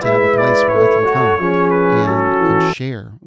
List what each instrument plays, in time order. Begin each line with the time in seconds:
0.00 tuba G#3, trombone E4, horn B4, trumpet E5
0.37 trumpet D5
0.68 tuba A3, trumpet C#5
1.04 trombone F#4, horn A4
1.38 tuba F3, trombone C#4, horn G#4
1.70 trumpet B4
2.06 tuba F#3, horn F#4, trumpet A4
2.39 tuba E3